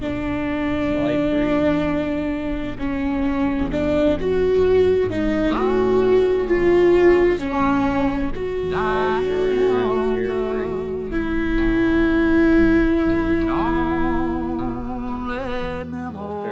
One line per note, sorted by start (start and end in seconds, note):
0.00 2.77 D4
2.78 3.70 C#4
3.71 4.17 D4
4.20 5.09 F#4
5.09 5.56 D#4
5.56 6.48 F#4
6.48 7.38 F4
7.38 8.31 C#4
8.35 11.10 F#4
11.10 14.79 E4